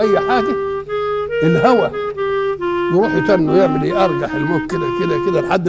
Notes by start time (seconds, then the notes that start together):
0.00 G4
0.86 G#4
1.28 A#4
1.91 G#4
2.14 G4
2.58 F4
2.99 D#4
3.43 C4
3.86 F4
4.25 D#4
4.68 F4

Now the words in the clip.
أي حاجة الهواء يروح يتنه يعمل إيه؟ أرجح الموت كده كده كده لحد